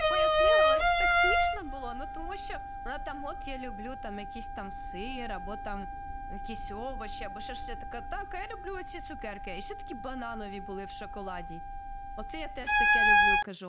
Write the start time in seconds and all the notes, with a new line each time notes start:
0.00 D#5
0.79 F5
1.57 G5
12.66 G#5